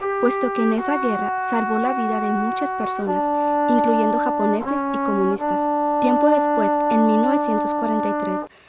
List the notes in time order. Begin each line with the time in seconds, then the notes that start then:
0.00 G4
0.77 F#4
3.06 D4
4.64 C#4
5.38 D4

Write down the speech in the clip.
puesto que en esa guerra salvó la vida de muchas personas, incluyendo japoneses y comunistas. Tiempo después, en 1943,